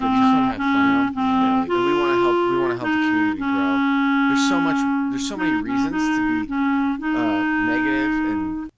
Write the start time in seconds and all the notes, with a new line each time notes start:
0.00 C4
0.56 C#4
1.13 C4
1.66 F4
2.80 D#4
3.37 C#4
5.35 D#4
5.63 C#4
5.89 D#4
6.46 C#4
6.98 D#4